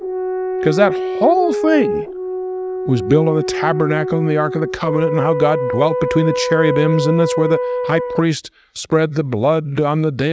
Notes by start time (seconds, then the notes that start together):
0.00 F#4
1.35 G#4
2.06 F#4
4.81 B4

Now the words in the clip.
Because that whole thing was built on the tabernacle and the Ark of the Covenant and how God dwelt between the cherubims, and that's where the high priest spread the blood on the Day